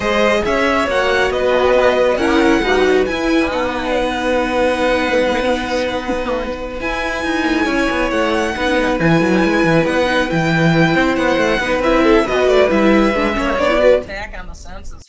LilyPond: <<
  \new Staff \with { instrumentName = "violin" } { \time 4/4 \tempo 4 = 137 dis''4 e''4 fis''4 dis''4~ | dis''4 fis''2 gis''4 | fis''1~ | fis''2.~ fis''8 gis''8~ |
gis''2~ gis''8 fis''4.~ | fis''8 gis''2 fis''4 g''8~ | g''4. fis''4. e''4 | dis''8 d''8 e''2 d''4 | }
  \new Staff \with { instrumentName = "violin" } { \time 4/4 c''4 cis''2 b'4~ | b'4 ais'4 b'2~ | b'1~ | b'1~ |
b'4. cis''2 b'8~ | b'1~ | b'4 c''4. b'4 a'8 | b'2~ b'8 cis''4 b'8 | }
  \new Staff \with { instrumentName = "viola" } { \time 4/4 gis'2 fis'2~ | fis'4 e'4 fis'4 e'4 | dis'1~ | dis'2.~ dis'8 e'8~ |
e'2.~ e'8 dis'8~ | dis'8 e'2~ e'8 dis'8 e'8~ | e'2~ e'8 dis'8 e'4 | fis'4 e'4 d'8 cis'8 d'16 e'16 fis'8 | }
  \new Staff \with { instrumentName = "cello" } { \time 4/4 gis4 cis'4 ais4 b4~ | b4 cis'4 dis'4 e'4 | b1~ | b2.~ b8 e'8~ |
e'8 dis'4 cis'8 b8 a4 b8~ | b8 e8 fis8 gis8 e8 b4 e8~ | e4 c'8 b8 a8 b8 c'4 | b8 a8 g4 gis8 ais8 b4 | }
>>